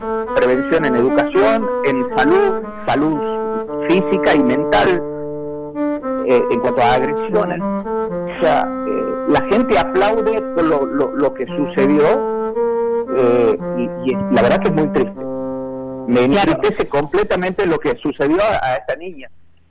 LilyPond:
\new Staff \with { instrumentName = "bassoon" } { \time 4/4 \tempo 4 = 115 a8 b8 cis'8 a8 d'8 cis'8 b4 | a4 gis4 a4 d4~ | d2. d'8 c'8 | b4 a4 f8 g8 a8 f8 |
c'1~ | c'2 f8 g8 a4 | ais4 c'4 f4 g4~ | g4 c2. | }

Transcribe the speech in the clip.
prevención en educación, en salud, salud física y mental, eh, en cuanto a agresiones, o sea, eh, la gente aplaude por lo, lo, que sucedió eh, y, la verdad que es muy triste. Me entristece completamente lo que sucedió a, esta niña.